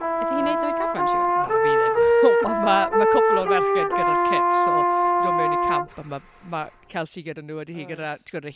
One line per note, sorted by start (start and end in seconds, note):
0.00 0.97 E4
0.97 1.46 F4
1.49 1.94 A4
1.94 2.44 A#4
2.45 2.92 E4
2.92 3.41 A4
3.45 3.91 G4
3.91 5.87 F4